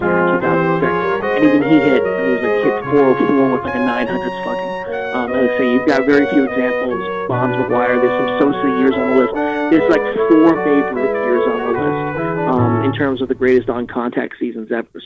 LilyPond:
<<
  \new Staff \with { instrumentName = "trumpet" } { \time 4/4 \tempo 4 = 148 f'4 c''4 cis''4 dis''4 | f''4 dis''2 cis''4~ | cis''4 gis''4 ais''2 | fis''4 dis''4. e''8 fis''4 |
dis''4 cis''4 b'4 d''4~ | d''4 cis''4 e''4 fis''4 | e''8 d''8 cis''4 d''4 e''8 d''8 | cis''4 b'2 a'4 | }
  \new Staff \with { instrumentName = "horn" } { \time 4/4 c'4 g'4 gis'8 ais'8 c''4 | cis''2 c''4 gis'4~ | gis'4 cis''2.~ | cis''4 b'2 cis''4 |
b'4 ais'4 fis'4 b'4~ | b'4 a'2. | b'4 a'2 b'4~ | b'8 a'4. gis'4 e'4 | }
  \new Staff \with { instrumentName = "trombone" } { \time 4/4 gis4 c'4 f'4 fis'8 gis'8 | ais'2 gis'8 fis'8 f'4~ | f'2 fis'2~ | fis'1~ |
fis'2 d'4 fis'4~ | fis'2 e'4 d'4 | b4 e'4 fis'4 e'4~ | e'8 fis'16 g'16 fis'4 e'8 d'8 cis'4 | }
  \new Staff \with { instrumentName = "tuba" } { \time 4/4 f4 e4 f8 g8 gis8 c'8 | ais8 gis8 fis4 gis4 cis4~ | cis4 cis'4 fis2 | ais4 b2 ais4 |
b4 fis4 b,4 b4~ | b4 fis4 cis'4 d'4 | gis4 a4 fis4 gis4 | a4 d4 e4 a,4 | }
>>